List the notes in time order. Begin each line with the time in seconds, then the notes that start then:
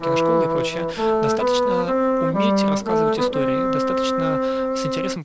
0.00 E3
0.96 A3
1.38 B3
1.86 C4
2.33 G3
2.85 A3
3.16 B3
3.32 C4